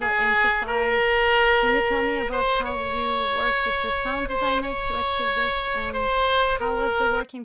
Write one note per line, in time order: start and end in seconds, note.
0.01 0.67 G#4
0.67 2.31 A#4
2.31 2.64 C5
2.64 4.29 C#5
4.29 4.62 C5
4.62 5.93 C#5
5.93 6.59 C5
6.60 7.23 A#4